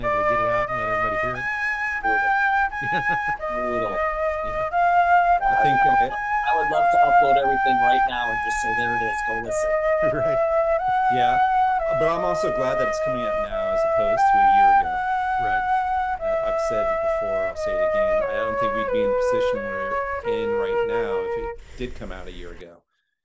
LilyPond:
\new Staff \with { instrumentName = "flute" } { \time 4/4 \tempo 4 = 89 d''4 dis''4 gis''4 g''4 | gis''4 dis''2 f''4 | g''4 gis''4 f''4 g''4 | gis''2 dis''4 e''4 |
fis''4. e''8 dis''2 | e''4 g''4 fis''2 | e''2 dis''4 cis''4 | b'4 cis''4 ais'2 | }